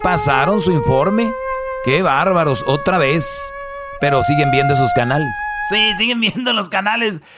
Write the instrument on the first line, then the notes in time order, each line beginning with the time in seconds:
flute
0.00 G#4
0.50 A#4
1.00 C5
2.02 C#5
4.00 F5
4.99 G#5